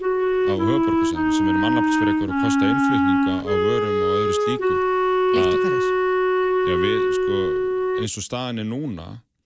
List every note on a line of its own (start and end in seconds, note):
0.00 0.56 F#4
0.56 1.13 E4
1.13 2.26 D#4
2.26 3.41 C#4
3.44 4.59 G#4
4.59 8.05 F#4